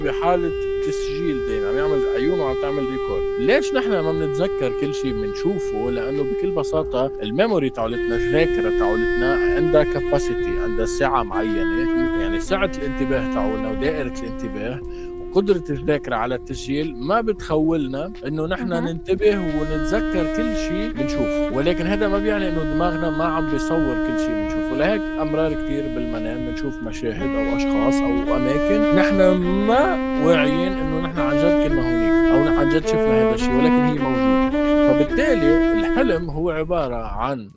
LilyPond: \new Staff \with { instrumentName = "viola" } { \time 4/4 \tempo 4 = 53 g'1~ | g'2. f'4~ | f'2 e'4 c'4~ | c'4 f'2.~ |
f'4 dis'4. d'8 dis'4~ | dis'1 | cis'4 d'4 c'4. d'8 | e'4 a8 b8 c'8 d'8 e'4 | }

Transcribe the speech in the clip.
بحالة تسجيل دائما عم يعمل عيونه عم تعمل record ليش نحن ما بنتذكر كل شيء بنشوفه؟ لأنه بكل بساطة ال memory تاعولتنا الذاكرة تاعولتنا عندها capacity عندها سعة معينة. يعني سعة الانتباه تاعولنا ودائرة الانتباه وقدرة الذاكرة على التسجيل ما بتخولنا إنه نحن ننتبه ونتذكر كل شيء بنشوف ولكن هذا ما بيعني إنه دماغنا ما عم بيصور كل شيء بنشوفه لهيك أمرار كثير بالمنام بنشوف مشاهد أو أشخاص أو أماكن نحن ما واعيين إنه نحن عن جد كنا هونيك أو عن جد شفنا هذا الشيء ولكن هي موجودة. فبالتالي الحلم هو عبارة عن